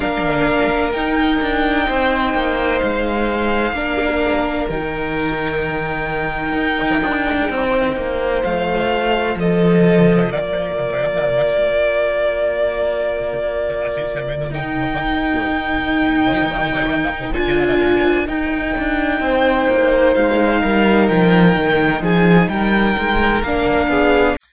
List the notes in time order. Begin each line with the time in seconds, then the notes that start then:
0.00 A#3 D4 A#4 F5
0.92 D#4 G5
1.41 D4
1.87 C4 C5
2.33 A#3
2.79 G#3 F5
3.72 A#3 D4 A#4
4.68 D#3 D#4 G5
6.52 D#4
7.03 D4
7.49 C4 C5
7.96 A#3
8.43 A3 F4 F5
9.35 F3 A4 D#5
10.29 A#3 A#4 D5
14.50 D#4 G5
17.33 D4 F4 G#5
18.26 D#4 G5
18.78 D4
19.20 C4 C5
19.69 A#3
20.14 G#3 F5
20.61 G3 A#4
21.08 F3 G5
21.55 D#3
22.01 F3 G#4 G#5
22.48 G3 A#4 G5
22.98 G#3
23.42 A#3 D4 F5
23.87 B3 G#4